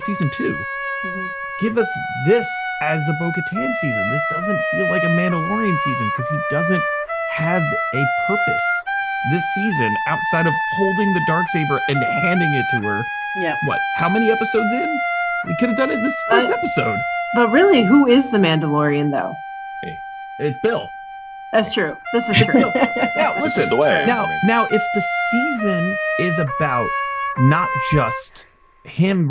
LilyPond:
\new Staff \with { instrumentName = "trumpet" } { \time 4/4 \tempo 4 = 68 cis''2 fis''2 | e''4 dis''4 cis''4 d''4 | e''4 f''4 g''4 a''4~ | a''4 g''8 f''8 g''8 gis''4 g''8~ |
g''8 f''4 e''4 f''4.~ | f''8 g''2.~ g''8~ | g''4 f''2 g''4 | f''4 dis''4 cis''4 c''4 | }